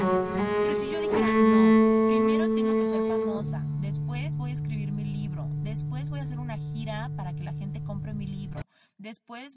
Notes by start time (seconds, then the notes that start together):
0.00 F#3
0.38 G#3
1.14 A3
3.36 D3